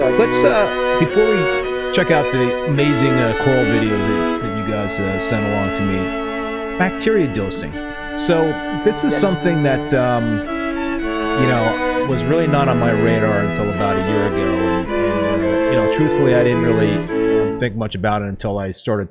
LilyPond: <<
  \new Staff \with { instrumentName = "violin" } { \time 4/4 \tempo 4 = 109 b'4 dis''4 fis''4 dis''4~ | dis''4 e''4 fis''4 e''4~ | e''1~ | e''2 fis''2~ |
fis''2. e''8 a''8 | fis''2 e''2~ | e''2. d''4 | c''4 b'2 a'4 | }
  \new Staff \with { instrumentName = "violin" } { \time 4/4 fis'4 b'4 cis''4 b'4~ | b'4 a'2 gis'4 | a'1~ | a'1~ |
a'1 | cis''4 b'4 gis'2~ | gis'4 a'4 g'8 a'8 b'4 | a'2 gis'4 e'4 | }
  \new Staff \with { instrumentName = "viola" } { \time 4/4 dis'4 fis'2.~ | fis'4 e'4 d'8 cis'8 b4 | cis'1~ | cis'2 d'2~ |
d'2. e'4~ | e'4 dis'4 b2~ | b4 c'8 d'8 e'4 f'8 e'8~ | e'4 f'4 e'8 d'8 cis'4 | }
  \new Staff \with { instrumentName = "cello" } { \time 4/4 b,4 b4 ais4 b4~ | b4 cis'4 d'4 e'4 | a1~ | a2 d'2 |
d2 d'4 cis'4 | a4 b4 e2~ | e4 a8 b8 c'4 gis4 | a4 d4 e4 a,4 | }
>>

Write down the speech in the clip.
let's uh, before we check out the amazing uh, coral videos that, that you guys uh, sent along to me. Bacteria dosing. So this is yes. something that um, you know was really not on my radar until about a year ago, and and uh, you know truthfully, I didn't really um, think much about it until I started